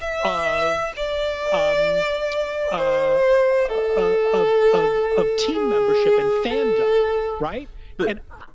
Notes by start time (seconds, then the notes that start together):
0.00 E5
0.96 D5
2.77 C5
3.68 A4
5.53 G#4
6.49 A4